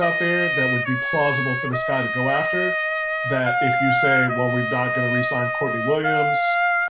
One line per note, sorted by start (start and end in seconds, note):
0.00 0.85 D#5
0.85 1.70 C#5
1.71 3.43 D#5
3.44 4.29 F5
4.29 6.00 D#5
6.03 6.88 F5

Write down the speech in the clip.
out there that would be plausible for this guy to go after. That if you say, well, we're not going to re-sign Courtney Williams,